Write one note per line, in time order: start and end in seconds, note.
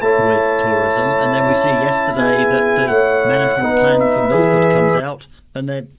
0.00 1.43 A3
0.00 3.60 E4
0.00 2.16 C#5
0.00 2.15 A5
1.45 2.17 C#4
2.16 2.88 B3
2.16 2.89 G#4
2.16 2.87 G#5
2.87 3.60 A3
2.87 3.60 C#5
2.87 3.94 F#5
3.60 4.32 B3
3.60 4.30 D#4
3.60 5.00 B4
3.99 5.00 E5
4.30 5.00 E3
4.30 5.00 G#4